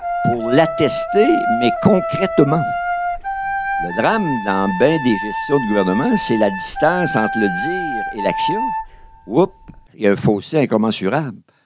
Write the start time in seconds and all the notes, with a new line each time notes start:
0.00 F5
0.38 E5
1.07 F5
1.76 E5
2.45 F5
3.23 G5
3.88 A5
6.74 G5
8.16 A5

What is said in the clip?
pour l'attester, mais concrètement. Le drame dans bien des gestions de gouvernement, c'est la distance entre le dire et l'action. Oups, il y a un fossé incommensurable.